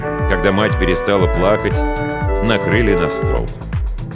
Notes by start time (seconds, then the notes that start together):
0.00 D4 F#4 A4 D5
0.30 C#4
0.57 B3 B4
1.12 C#4 E4 A4 E5
1.71 D4 F#5
2.24 G3 B4 E5
2.81 A3 C#4 A4
3.12 G4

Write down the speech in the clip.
когда мать перестала плакать, накрыли на стол.